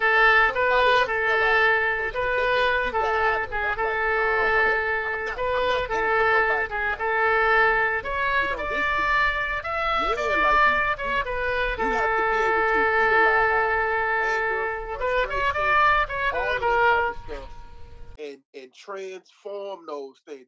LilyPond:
\new Staff \with { instrumentName = "oboe" } { \time 4/4 \tempo 4 = 112 a'4 b'4 a'2 | b'4. a'4 gis'8 a'4~ | a'2 b'4 a'4~ | a'8 gis'8 a'2 cis''4 |
d''2 e''4 d''4~ | d''8 cis''8 b'4 a'2~ | a'1 | b'8 cis''8 d''4 cis''8 b'8 ais'4 | }